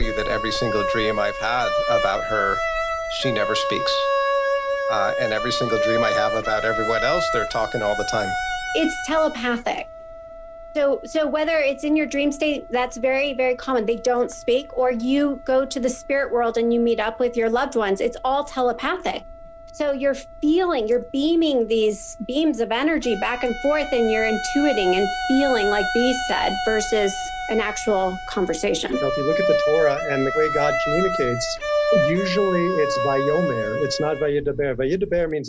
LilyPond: \new Staff \with { instrumentName = "violin" } { \time 4/4 \tempo 4 = 56 cis''4. d''8 e''4 cis''4~ | cis''4 d''4 e''4 fis''4~ | fis''4 e''2.~ | e''1~ |
e''1~ | e''4. fis''2~ fis''8~ | fis''2. d''4 | e''4. d''8 cis''2 | }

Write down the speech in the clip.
you that every single dream i've had about her she never speaks uh, and every single dream I have about everyone else, they're talking all the time. It's telepathic. So, so whether it's in your dream state, that's very, very common. They don't speak, or you go to the spirit world and you meet up with your loved ones. It's all telepathic. So you're feeling, you're beaming these beams of energy back and forth, and you're intuiting and feeling, like B said, versus an actual conversation. You know, if you look at the Torah and the way God communicates, usually it's vayomer. It's not vayidaber. Vayidaber means